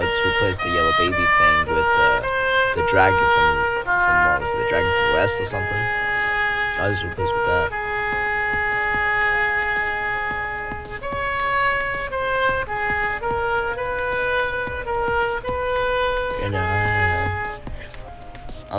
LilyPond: \new Staff \with { instrumentName = "oboe" } { \time 4/4 \tempo 4 = 109 ais'4 dis''4 d''4 ais'4 | c''4 ais'2 f'4 | ais'2 gis'2~ | gis'4 ais'4 gis'2~ |
gis'1 | cis''2 c''4 gis'4 | ais'4 b'2 ais'4 | b'2 gis'2 | }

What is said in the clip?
would just replace the yellow baby thing with, uh, the dragon from from what was it, the dragon from the west or something. I was replace with that. You know, I, uh, I